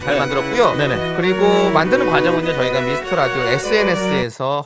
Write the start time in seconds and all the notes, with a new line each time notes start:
0.00 B2 D#4 B4 F#5
0.28 C#3 E4
0.60 D#3 F#4 D#5
0.92 E3
1.20 F#3 A#4 C#5
1.51 E4
1.79 B2 D#4 F#4 B4
2.40 B3 F#4 B4 D#5
2.75 E5
3.03 A#3 C#5 F#5
3.62 G#3 B4 D5
3.93 F#3 A#4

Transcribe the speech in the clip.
잘 네. 만들었고요. 네네. 그리고 만드는 과정은요 저희가 미스터 라디오 SNS에서